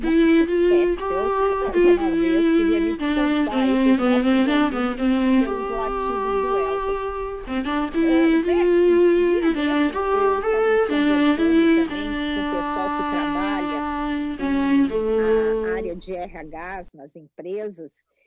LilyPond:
\new Staff \with { instrumentName = "viola" } { \time 4/4 \tempo 4 = 121 e'4 f'4 g'4. f'8 | e'2 d'4 c'4 | b8 c'8 d'8 b8 c'4 g'4~ | g'2. c'8 d'8 |
e'4 f'2 e'16 d'8. | g'4 a'4 d'4 e'4 | d'1~ | d'4 cis'4 a2 | }